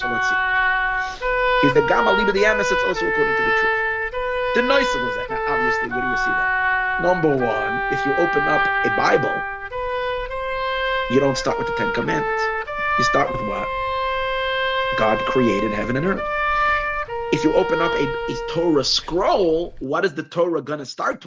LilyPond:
\new Staff \with { instrumentName = "oboe" } { \time 4/4 \tempo 4 = 102 fis'2 b'4 ais'4 | b'4 a'2 b'4~ | b'4 a'4 fis'2~ | fis'8 g'2.~ g'8~ |
g'8 b'4 c''2 ais'8~ | ais'8 a'4 d''4 c''4.~ | c''2.~ c''8 d''8~ | d''4 ais'2. | }